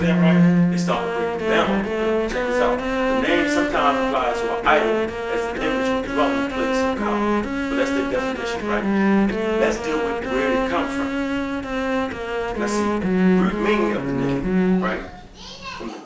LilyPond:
\new Staff \with { instrumentName = "cello" } { \time 4/4 \tempo 4 = 129 f2 ais4 a8 g8 | a4 b4 c'4 d'4 | c'4 ais4 a4 ais4 | c'4 cis'4 c'4 gis4 |
cis'4. c'8 ais8 gis8 g4 | a4 ais4 c'4 cis'4~ | cis'4 c'4 ais4 gis4 | fis4 gis4 cis4 fis4 | }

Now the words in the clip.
that, right? They start to break them down a little bit. Check this out. The name sometimes applies to an idol as the image or dwelling place of God. So that's their definition, right? Let's deal with where it come from. Let's see. Root meaning of the name, right? From the